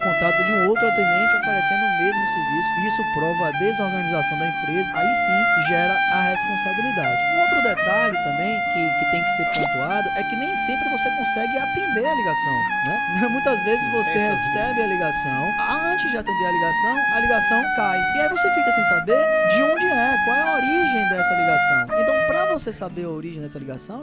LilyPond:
\new Staff \with { instrumentName = "trumpet" } { \time 4/4 \tempo 4 = 85 e''4 f''4 g''4 a''4~ | a''4 g''2 f''4 | g''4 gis''4 f''4 dis''8 f''8~ | f''2 g''2~ |
g''4 ais''4 gis''2~ | gis''2. ais''4 | gis''4 fis''4 f''4 dis''4 | gis''4 g''4 f''4 dis''4 | }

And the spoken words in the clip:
contato de um outro atendente oferecendo o mesmo serviço. Isso prova a desorganização da empresa. Aí sim gera a responsabilidade. Um outro detalhe também que, que tem que ser pontuado é que nem sempre você consegue atender a ligação, né? Muitas vezes você Essas recebe vezes. a ligação, antes de atender a ligação, a ligação cai. E aí você fica sem saber de onde é, qual é a origem dessa ligação. Então, para você saber a origem dessa ligação,